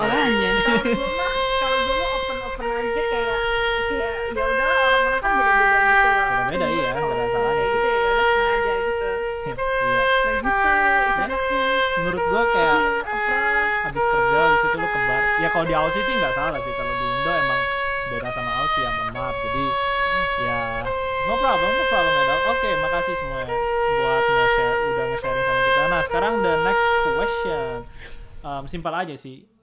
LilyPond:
\new Staff \with { instrumentName = "oboe" } { \time 4/4 \tempo 4 = 69 ais'4 c''2 ais'4~ | ais'4 c''4 g'4. c''8 | ais'2. c''4 | g'4 c''4 ais'4 gis'4 |
ais'4 gis'4 c''4 cis''4~ | cis''4 dis''4 cis''2 | c''2. ais'4~ | ais'4 c''4 ais'2 | }